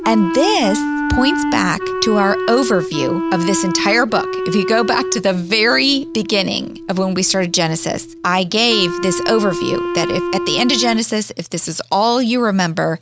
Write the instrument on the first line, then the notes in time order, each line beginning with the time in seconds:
clarinet
0.00 E4
0.58 D4
1.76 F#4
2.90 E4
4.09 F#4
5.22 E4
8.67 F4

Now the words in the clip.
And this points back to our overview of this entire book. If you go back to the very beginning of when we started Genesis, I gave this overview that if at the end of Genesis, if this is all you remember,